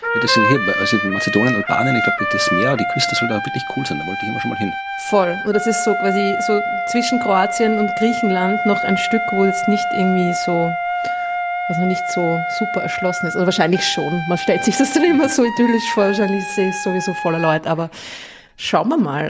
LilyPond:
\new Staff \with { instrumentName = "trumpet" } { \time 4/4 \tempo 4 = 109 ais'8 c''8 d''4 dis''4 f''4 | d''4 f''4 g''2~ | g''2 f''2~ | f''1~ |
f''1~ | f''1~ | f''4 g''2. | ais''4 gis''2. | }